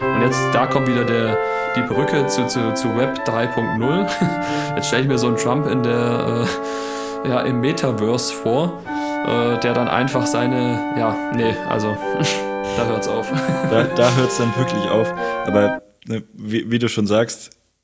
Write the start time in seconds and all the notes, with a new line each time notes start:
0.00 C3 E4 G4 C5
0.31 F4 D5
0.62 C4 G4 C5 E5
0.93 B3
1.25 A3 A4 F5
1.89 G3 D4 B4 G5
2.51 C4 E4 C5
2.86 A#4
3.15 C#4 A4 A5
3.80 D4 F5
4.47 D3
5.05 A3 C#4 E5
8.84 D4 F#5
9.48 C#4 E4 G5
10.10 D4 F#5
11.35 F#3 A5
12.00 G3 B4 G5
13.24 C4 E4 C5
13.88 F3 F4 G#5
14.21 G3 A#4
14.53 F3 C5
15.15 A#3 C#5 G5
15.45 C4 D#4 D#5